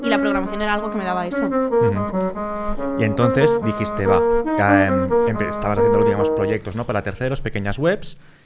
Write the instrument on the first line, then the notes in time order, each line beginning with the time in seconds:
bassoon
0.00 C#4
0.44 G#3
1.30 C#4
1.50 C4
1.70 A#3
1.94 G#3
2.11 F#3
2.34 G#3
2.76 C#3
3.19 C4
3.39 A#3
3.60 G#3
4.04 A#3
4.44 D#4
4.66 D4
4.86 C4
5.09 A#3
5.34 G#3
5.75 A#3
6.14 D#3